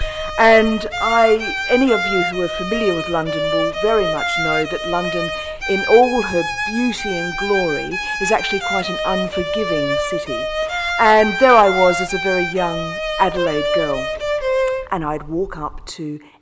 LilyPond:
\new Staff \with { instrumentName = "violin" } { \time 4/4 \tempo 4 = 129 dis''2 f''4 g''4 | f''4 dis''2 d''4 | dis''4 f''4 dis''2 | g''4 gis''2 g''4~ |
g''4 gis''4 g''8 f''8 dis''4 | d''2 dis''4 f''4 | g''4 f''4 g''4 dis''4~ | dis''8. c''16 d''4 dis''8 d''8 c''4 | }